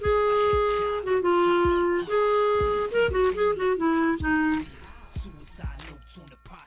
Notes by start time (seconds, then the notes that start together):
0.00 G#4
1.03 F#4
1.21 F4
2.06 G#4
2.91 A#4
3.11 F#4
3.34 G#4
3.56 F#4
3.76 E4
4.19 D#4